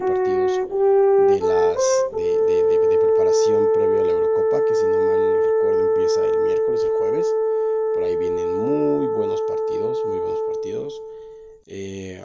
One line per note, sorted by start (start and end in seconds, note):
0.00 0.68 F#4
0.69 1.40 G4
1.40 1.75 A4
1.75 2.10 C5
2.12 11.64 A4